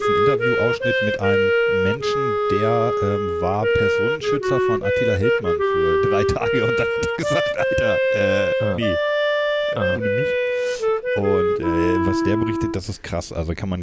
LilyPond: \new Staff \with { instrumentName = "clarinet" } { \time 4/4 \tempo 4 = 150 gis'4 ais'4 c''4 ais'4~ | ais'4 gis'2.~ | gis'4 ais'4. gis'8 fis'4 | b'4 ais'8 gis'8 g'2 |
ais'2 d''4 c''4~ | c''2 d''2~ | d''8 c''8 b'2 a'8 b'8 | gis'4 e'2. | }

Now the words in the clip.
es einen Interviewausschnitt mit einem Menschen, der ähm, war Personenschützer von Attila Hildmann für drei Tage und dann hat er gesagt, Alter, äh, Ah. nee, äh, Ah. ohne mich. Und äh, was der berichtet, das ist krass. Also kann man